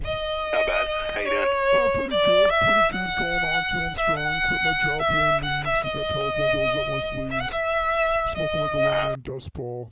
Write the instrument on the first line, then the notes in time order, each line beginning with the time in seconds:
violin
0.04 D#5
1.25 C#5
2.10 D5
2.49 E5
2.92 F#5
3.97 E5
4.16 F#5
4.99 E5
5.43 F#5
5.64 E5
5.83 D#5
7.30 E5
7.40 F#5
7.52 E5
8.34 D#5